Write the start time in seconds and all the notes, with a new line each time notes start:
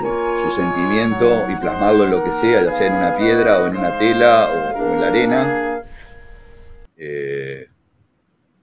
0.00 A#3 F4 C#5 G#5
0.57 G#3
1.07 F#3 D#4 F#5
1.60 G#3 C5
2.13 A#3 A#4
2.64 B3 G#4 F5
3.19 F#4 D#5
3.68 G#3 C5
3.75 F5
4.74 A#3 D4 A#4
5.28 G#4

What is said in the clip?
sentimiento y plasmarlo en lo que sea, ya sea en una piedra o en una tela o, en la arena, eh,